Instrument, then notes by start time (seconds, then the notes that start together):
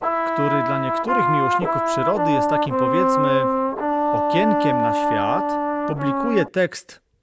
trombone
0.02 E4
1.07 F4
1.63 E4
2.15 D4
2.68 C4
3.79 D4
5.96 C#4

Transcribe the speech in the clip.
który dla niektórych miłośników przyrody jest takim powiedzmy okienkiem na świat, publikuje tekst